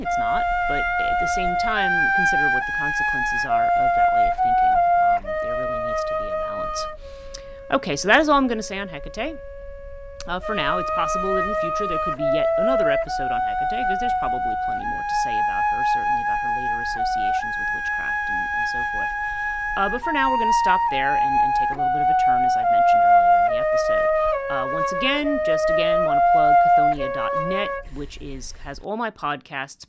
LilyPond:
\new Staff \with { instrumentName = "flute" } { \time 4/4 \tempo 4 = 69 f''2 g''4 gis''4 | f''4 fis''8 f''8 dis''2 | cis''1 | dis''2 e''4 fis''4~ |
fis''4 gis''2~ gis''8 fis''8 | gis''2. ais''4 | gis''4 fis''4 f''4 dis''4 | cis''4 dis''4 f''4 cis''4 | }